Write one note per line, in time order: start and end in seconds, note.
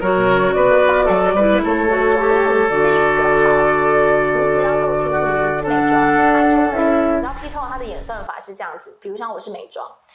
0.00 0.54 F#3
0.00 1.36 F#4
0.00 0.54 A#4
0.00 0.53 C#5
0.53 1.08 B3
0.53 1.05 B4
0.53 1.60 D5
1.05 1.33 F#3
1.05 1.31 A4
1.33 1.60 G3
1.33 1.88 E4
1.33 1.62 B4
1.64 2.70 A3
1.64 5.10 A4
1.64 2.70 C#5
1.88 2.15 F#4
2.17 2.69 G4
2.69 6.15 D3
2.69 5.63 F#4
2.69 5.64 D5
5.10 5.62 F#4
5.62 6.70 D4
5.62 7.23 A4
5.62 6.70 F#5
6.15 6.69 D4
6.70 7.25 C#4
6.70 7.27 E4
6.70 7.24 E5